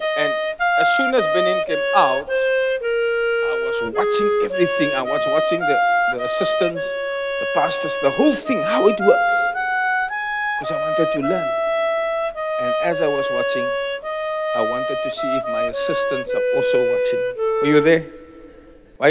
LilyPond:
\new Staff \with { instrumentName = "clarinet" } { \time 4/4 \tempo 4 = 107 dis''4 f''4 dis''4 cis''4 | c''4 ais'2 gis'4 | cis''4 dis''4 f''4 dis''4 | cis''2. dis''4 |
f''4 fis''4 gis''4 dis''4 | e''2 dis''4 cis''4~ | cis''4 dis''2 e''8 dis''8 | cis''4 b'2 a'4 | }